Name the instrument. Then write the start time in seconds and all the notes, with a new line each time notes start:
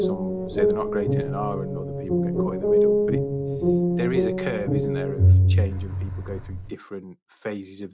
tuba
0.00 F#3
0.56 G#3
1.07 C#3
2.09 F3
2.36 F#3
2.62 G#3
3.10 C#3
3.61 F3
4.14 F#3
4.67 C#3
5.17 F#2